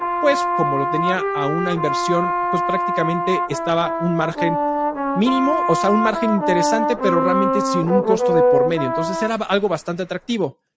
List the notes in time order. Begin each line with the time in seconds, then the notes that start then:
0.00 F4
1.17 G4
1.76 F4
3.50 E4
4.36 D4
4.94 C#4
5.25 F4
6.12 E4
6.39 D4
6.98 C4
7.88 B3
8.03 A3
8.16 B3
8.73 E4